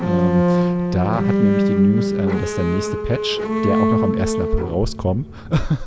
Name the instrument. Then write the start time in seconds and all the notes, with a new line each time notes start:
double bass
0.00 F3
1.15 G3
2.33 G#3
3.44 A3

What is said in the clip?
Ähm, da hatten wir nämlich die News, ähm, dass der nächste Patch, der auch noch am 1. April rauskommt,